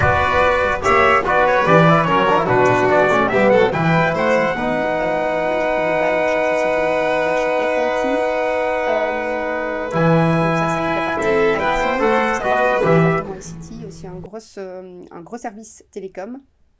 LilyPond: <<
  \new Staff \with { instrumentName = "trumpet" } { \time 4/4 \tempo 4 = 145 d''2 e''4 d''8 cis''8 | d''4 cis''4 b'4 d''4 | e''8 fis''8 g''4 fis''2~ | fis''1~ |
fis''1~ | fis''1 | gis''2. e''4 | g''4 fis''4 dis''4 e''4 | }
  \new Staff \with { instrumentName = "violin" } { \time 4/4 b'2 cis''4 b'4~ | b'4 ais'4 fis'2 | g'8 a'8 b'4 c''4 b'4~ | b'1~ |
b'1~ | b'1~ | b'2. a'4 | b'8 c''4. b'2 | }
  \new Staff \with { instrumentName = "trombone" } { \time 4/4 fis'2 g'4 fis'4 | g'8 e'8 cis'8 d'16 e'16 d'4. cis'8 | b4 e'2 dis'4~ | dis'1~ |
dis'1~ | dis'1 | e'1~ | e'4 a'4 fis'4 g'4 | }
  \new Staff \with { instrumentName = "double bass" } { \time 4/4 b2 ais4 b4 | e4 fis4 b,4 b8 a8 | g8 fis8 e4 a4 b4~ | b1~ |
b1~ | b1 | e2 e'4 c'4 | b4 a4 b4 e4 | }
>>